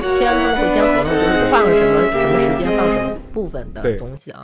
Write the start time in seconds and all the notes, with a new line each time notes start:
0.00 A#3 F#4 C#5 F#5
0.28 E4
0.54 B3 D4 B4
0.79 E5
1.04 C4 D#4 A4 F#5
1.33 G#4
1.58 G#3 C#4 E5
2.11 C#3 A#3 G4
2.61 G#3 C4 G#4 D#5